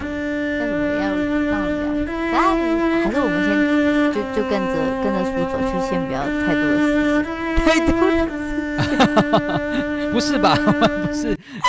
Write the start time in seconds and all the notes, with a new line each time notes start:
0.00 D4
2.06 E4
3.13 D4
4.13 C4
6.23 D4
7.24 E4
8.28 D4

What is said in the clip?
要怎么要让人家？可是你们还是我们先。就就跟着跟着书走，就先不要太多的思想，太多的思想，不是吧？我不是